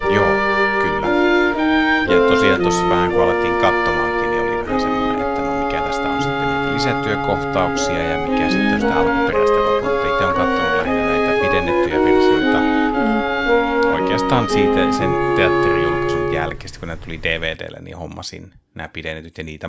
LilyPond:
<<
  \new Staff \with { instrumentName = "oboe" } { \time 4/4 \tempo 4 = 116 d''2 f''4 g''4 | f''4 dis''4 d''2~ | d''4 dis''4 f''2~ | f''2.~ f''8 fis''8 |
gis''4 fis''8 f''8 dis''4 f''4 | fis''4 gis''2 fis''4~ | fis''4 f''2 dis''4~ | dis''4 cis''2. | }
  \new Staff \with { instrumentName = "saxophone" } { \time 4/4 ais'1 | c''4 a'4 ais'2~ | ais'4 gis'2.~ | gis'1~ |
gis'4 ais'4 c''4 cis''4~ | cis''4 dis''4 cis''8 b'8 ais'4 | gis'2 ais'2 | gis'1 | }
  \new Staff \with { instrumentName = "viola" } { \time 4/4 g'2 f'4 dis'4 | c'4 f'2.~ | f'4 dis'4 cis'2~ | cis'1 |
dis'4 cis'4 gis'2 | ais'4 gis'4. f'8 fis'4 | dis'4 cis'2. | c'4 f'2. | }
  \new Staff \with { instrumentName = "tuba" } { \time 4/4 g2 d'4 dis'4 | a4 f4 ais2~ | ais4 c'4 cis'2 | cis2. cis'4 |
c'4 ais4 gis4 cis'4 | c'8 ais8 c'4 cis'4 dis'4 | c'4 cis'4 ais4 fis4 | gis4 cis2. | }
>>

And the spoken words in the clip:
Joo, kyllä. Ja tosiaan tuossa vähän kun alettiin katsomaankin, niin oli vähän semmoinen, että no mikä tästä on sitten niitä lisätyökohtauksia ja mikä mm-hmm. sitten on sitä alkuperäistä elokuvaa, mutta itse on katsonut lähinnä näitä pidennettyjä versioita mm. oikeastaan siitä sen teatterijulkaisun jälkeen, kun ne tuli DVDlle, niin hommasin nämä pidennetyt ja niitä